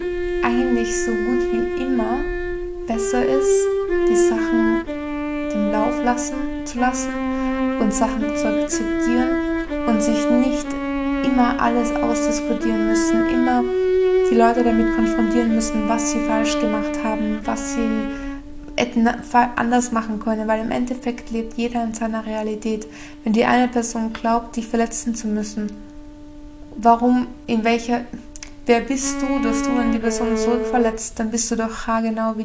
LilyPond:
\new Staff \with { instrumentName = "viola" } { \time 4/4 \tempo 4 = 62 f'2. g'4 | f'8 e'8 d'2 c'4~ | c'8 d'8 e'4 d'4 cis'4 | d'4 e'4 fis'4 e'4 |
d'2 cis'4 d'4~ | d'1~ | d'1~ | d'2 cis'4 a4 | }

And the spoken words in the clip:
eigentlich so gut wie immer besser ist, die Sachen dem Lauf lassen, zu lassen und Sachen zu akzeptieren und sich nicht immer alles ausdiskutieren müssen, immer die Leute damit konfrontieren müssen, was sie falsch gemacht haben, was sie hätten anders machen können, weil im Endeffekt lebt jeder in seiner Realität. Wenn die eine Person glaubt, dich verletzen zu müssen, warum, in welcher, wer bist du, dass du, wenn die Person zurückverletzt, dann bist du doch haargenau wie